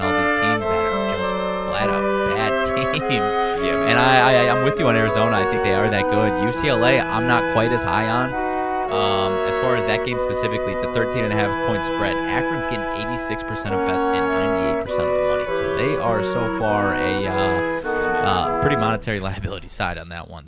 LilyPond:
<<
  \new Staff \with { instrumentName = "flute" } { \time 4/4 \tempo 4 = 101 f''4 e''4 d''2 | e''4 fis''4 e''4 dis''4 | e''4 fis''2 gis''4~ | gis''2 fis''4 e''4~ |
e''4 dis''2 gis''4~ | gis''2. fis''4 | e''4 d''4 cis''2 | b'2 a'4 gis'4 | }
  \new Staff \with { instrumentName = "oboe" } { \time 4/4 d''4 c''2 b'4 | c''8 cis''8 dis''4 cis''4 c''4 | cis''2 b'2~ | b'2. cis''4~ |
cis''4 b'2.~ | b'2. cis''4~ | cis''4 b'2 ais'4 | fis'4 gis'4 fis'4 e'4 | }
  \new Staff \with { instrumentName = "clarinet" } { \time 4/4 a'2. g'4~ | g'4 gis'2.~ | gis'4 fis'4 dis'4 e'4~ | e'2 fis'2~ |
fis'2. e'4~ | e'2. cis'4~ | cis'4 fis'4 g'4 fis'8 e'8 | dis'4 e'4 b2 | }
  \new Staff \with { instrumentName = "bassoon" } { \time 4/4 d'4 a8 g8 fis4 g4 | c'2 cis'4 gis4 | cis'8 b8 ais4 b4 e4~ | e4 e'4 dis'4 ais4~ |
ais4 b4 b,4 e4~ | e4 e'2 ais4~ | ais4 b4 e4 fis4 | b,4 e4 dis4 e4 | }
>>